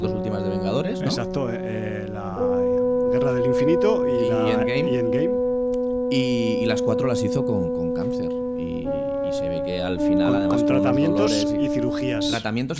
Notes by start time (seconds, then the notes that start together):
0.00 F#3
2.36 B3
8.83 C#4
9.95 D4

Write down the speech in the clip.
dos últimas de Vengadores. ¿no? Exacto, eh, eh, la Guerra del Infinito y, la, Endgame. Y Endgame. Y, las cuatro las hizo con, cáncer. Y, se ve que al final, además. Con tratamientos y, cirugías. Tratamientos